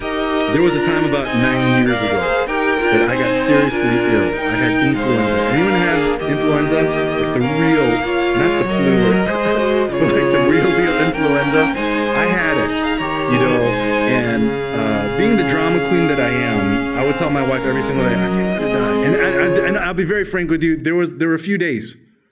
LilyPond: <<
  \new Staff \with { instrumentName = "violin" } { \time 4/4 \tempo 4 = 97 dis''4 ais''4 gis''8 g''8 f''4 | g''4 gis''2 g''4 | f''2 dis''2 | f''2 dis''2 |
cis''4 f''4 g''4 gis''4 | ais''4. gis''4. f''4~ | f''1~ | f''4 dis''2 cis''4 | }
  \new Staff \with { instrumentName = "violin" } { \time 4/4 ais'2 dis''4 d''8 c''8 | ais'4 c''4 ais'2 | c''4 ais'8 gis'8 g'2 | ais'4 cis''4. c''16 ais'16 c''4 |
gis'2 ais'4 c''4 | cis''8 dis''16 f''16 cis''4 c''4 gis'4~ | gis'1 | ais'2 gis'2 | }
  \new Staff \with { instrumentName = "viola" } { \time 4/4 g'4 f'4 dis'4 ais'8 gis'8 | g'8 f'8 dis'4 f'4 dis'4~ | dis'4 d'4 ais2 | cis'8 dis'8 f'4 ais'4 gis'8 fis'8 |
f'4. dis'8 cis'4 dis'8 gis'8~ | gis'4 g'4 dis'4 cis'4~ | cis'1~ | cis'2 c'4 f'4 | }
  \new Staff \with { instrumentName = "cello" } { \time 4/4 dis'4 d'4 c'4 ais4 | dis'8 d'8 c'4 d'4 dis'4 | gis4 ais4 dis2 | ais4. gis8 fis4 gis4 |
cis4 cis'8 c'8 ais4 gis4 | dis'4 dis4 gis4 cis4~ | cis2 cis'4. c'8 | ais8 gis8 fis4 gis4 cis4 | }
>>